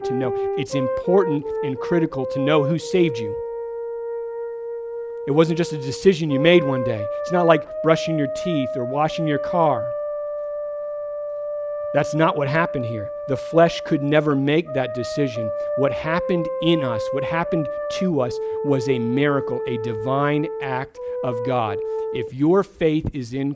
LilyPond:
\new Staff \with { instrumentName = "horn" } { \time 4/4 \tempo 4 = 86 g'4 c''8 ais'8 a'8 ais'8 c''4 | ais'1~ | ais'4 c''4 d''4 dis''4~ | dis''4 d''2.~ |
d''1~ | d''4 dis''4 d''4 c''4~ | c''4 d''4 a'2~ | a'2 b'4 a'4 | }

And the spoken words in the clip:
to know. It's important and critical to know who saved you. It wasn't just a decision you made one day. It's not like brushing your teeth or washing your car. That's not what happened here. The flesh could never make that decision. What happened in us, what happened to us, was a miracle, a divine act of God. If your faith is in